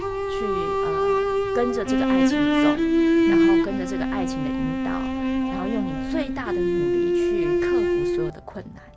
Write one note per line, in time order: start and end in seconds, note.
0.00 1.85 G4
1.85 2.30 C4
2.30 2.76 D4
2.77 3.67 E4
3.67 6.44 C4
6.45 8.30 F4